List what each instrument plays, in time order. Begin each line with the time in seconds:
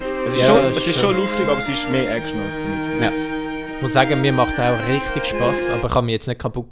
0.00 cello C4, viola D#4, violin G4 C5
0.81 cello A#3
1.07 cello G#3, violin C5 F5
1.63 cello A#3, viola D4, violin A#4
2.16 cello D#3, viola D#4, violin G5
3.68 cello D#4
3.97 violin F5
4.24 violin G5
4.51 cello D4
4.77 cello C4, violin C5
5.05 cello A#3
5.30 cello G#3, viola F4, violin G#5
5.59 cello A#3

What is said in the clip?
Es ist, ja, schon, es ist schon lustig, aber es ist mehr Action als Komödie. Ja. Ich muss sagen, mir macht auch richtig Spaß, aber ich habe mich jetzt nicht kaputt